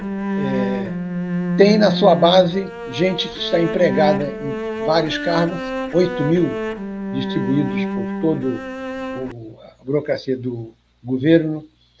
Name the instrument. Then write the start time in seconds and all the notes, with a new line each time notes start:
cello
0.00 G3
0.87 F3
2.51 A#3
3.37 A3
3.78 G3
4.22 A3
5.08 D4
5.48 C4
5.92 B3
6.37 A3
6.76 G3
8.41 C4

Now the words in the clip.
é, tem na sua base gente que está empregada em vários cargos, 8 mil distribuídos por toda a burocracia do governo,